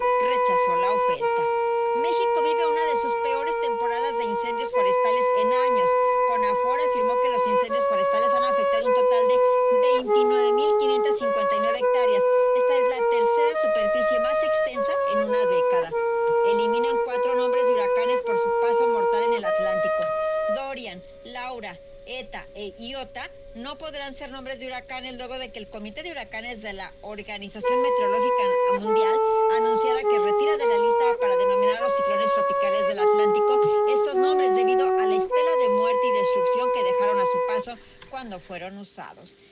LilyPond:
\new Staff \with { instrumentName = "saxophone" } { \time 4/4 \tempo 4 = 51 b'4 ais'2. | b'2~ b'8 cis''4 b'8~ | b'8 gis'4 cis''8 b'4 ais'8 dis''8~ | dis''8 cis''8 b'8 ais'4 b'4 ais'8~ |
ais'8 dis''4 cis''2~ cis''8~ | cis''2.~ cis''8 b'8~ | b'8 a'4 gis'8 ais'8 b'8 cis''4 | gis'4 fis'4 b'2 | }